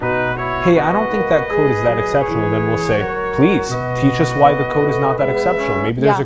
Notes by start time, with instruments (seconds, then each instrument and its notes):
0.00 tuba B2, trombone D#4, horn F#4, trumpet B4
0.36 trombone E4, trumpet C#5
0.73 tuba B3, trombone F#4, horn B4, trumpet D#5
1.13 tuba A#3
1.49 tuba G#3, trombone G#4
1.86 tuba F#3
2.20 trumpet C#5
2.27 tuba E3
2.96 tuba F#3, trombone F#4, horn A#4
3.68 tuba B2, horn B4, trumpet D#5
4.42 tuba B3
4.81 tuba A3
5.18 tuba G#3, trombone B3, trumpet E5
5.56 trombone C#4